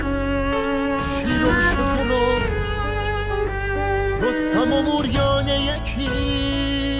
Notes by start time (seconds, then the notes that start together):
0.00 C#4
1.26 D#4
1.49 F4
1.73 C#4
1.98 A#4
2.48 G#4
3.47 G4
4.20 D#4